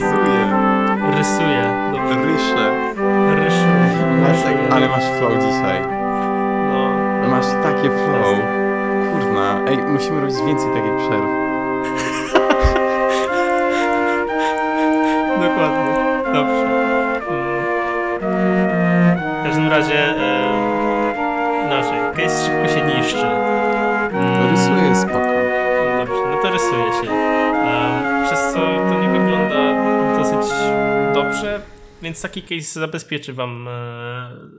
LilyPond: <<
  \new Staff \with { instrumentName = "trumpet" } { \time 4/4 \tempo 4 = 61 g'8 a'8 b'4 c''4 d''4 | e''2 d''2~ | d''2~ d''8 c''4.~ | c''8 dis''4 f''4 g''4.~ |
g''8 f''4 d''4 dis''4 fis''8~ | fis''8 f''2 dis''4 f''8~ | f''8 fis''4 dis''4 cis''4 dis''8 | f''16 fis''16 f''8 dis''2 f''4 | }
  \new Staff \with { instrumentName = "saxophone" } { \time 4/4 d'4 g'4. fis'8 g'4~ | g'1~ | g'1~ | g'8 c''4. ais'4. c''8~ |
c''4. ais'2~ ais'8~ | ais'8 b'4 ais'8 gis'8 fis'4 gis'8~ | gis'8 ais'4 fis'4 ais'4 gis'8~ | gis'4 ais'4 gis'2 | }
  \new Staff \with { instrumentName = "saxophone" } { \time 4/4 b8 c'8 d'4 c'4 b4 | c'2 b2~ | b2~ b8 dis'4.~ | dis'8 g'4 f'4 dis'4.~ |
dis'8 c'4 f'4 ais4 dis'8~ | dis'4. d'4 ais4 b8~ | b8 cis'4 b4 fis'8 f'8 dis'8~ | dis'8 cis'4 c'16 ais16 c'4 gis4 | }
  \new Staff \with { instrumentName = "cello" } { \time 4/4 g2 a4 g8 f8 | e8 d8 c4 g2~ | g2~ g8 c4.~ | c8 c'4 d'4 dis'4 c'8~ |
c'8 a4 ais4 fis8 f8 dis8~ | dis8 gis4 ais4 dis4 gis8~ | gis8 fis4 b4 ais4 c'8 | cis'4 fis4 gis4 cis4 | }
>>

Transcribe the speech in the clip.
Rysuję. Rysuje. Dobrze. Ryszę. Ryszuje. Ryszuje. ale masz flow dzisiaj. No, Masz takie flow. Kurna. Ej, musimy robić więcej takich przerw. Dokładnie. Dobrze. Mm. W każdym razie e, inaczej. Case szybko się niszczy. Mm. Rysuję spoko. No dobrze, no to rysuje się. Um, przez co to nie wygląda dosyć dobrze, więc taki case zabezpieczy wam e,